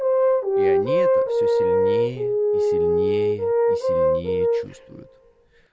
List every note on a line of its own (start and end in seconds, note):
0.00 0.42 C5
0.42 0.85 G4
0.85 1.26 C5
1.26 2.11 A#4
2.15 3.38 G#4
3.38 3.80 A#4
3.80 4.22 C5
4.24 4.66 A#4